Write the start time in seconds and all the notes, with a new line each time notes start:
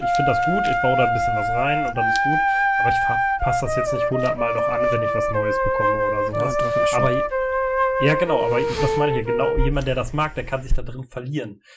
0.00 F5
1.94 G5
3.39 F5
3.64 D#5
3.86 D5
4.11 D#5
4.37 D5
5.33 C5
6.31 D5
7.30 C5
8.26 A#4
8.75 A4
9.25 A#4